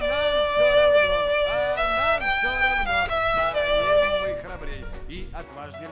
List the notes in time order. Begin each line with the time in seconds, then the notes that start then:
0.00 D5
1.76 E5
2.20 G5
2.85 F5
3.09 E5
3.53 D5